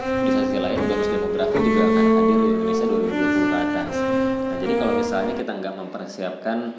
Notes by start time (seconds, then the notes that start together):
0.00 C4
0.78 G#3
1.57 A3
3.10 D4
3.88 C4
4.64 A#3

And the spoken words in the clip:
Di sisi lain bonus demografi juga akan hadir di Indonesia 2020 ke atas. Nah jadi kalau misalnya kita nggak mempersiapkan